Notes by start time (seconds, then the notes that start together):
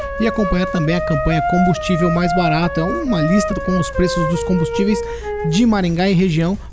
0.00 C#5
0.87 D#5
1.30 F5
1.73 D#5
2.16 F5
2.61 C#5
3.06 D#5
3.49 C#5
3.93 C5
4.32 A#4
5.21 G#4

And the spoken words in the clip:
e acompanhar também a campanha Combustível Mais Barato. É uma lista com os preços dos combustíveis de Maringá e região